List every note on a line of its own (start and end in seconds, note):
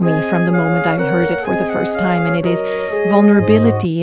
0.00 0.48 C4
0.00 0.98 G#4
0.00 0.49 D#5
0.00 0.51 G#5
0.48 0.96 C#4
0.48 1.47 C#5
0.48 0.98 F5
0.97 1.21 C4
0.97 1.42 A#4
0.97 1.45 F#5
1.22 1.46 A#3
1.42 1.93 C4
1.42 2.38 G#4
1.42 2.16 D#5
1.42 1.69 G#5
1.69 1.93 F#5
1.93 2.41 C#4
1.93 2.42 F5
2.16 3.36 C#5
2.41 2.89 F#3
2.41 2.90 A#4
2.41 3.85 D#5
2.89 3.37 G#3
2.89 3.62 G#4
3.37 3.85 G#2
3.37 3.85 C5
3.62 3.85 F#4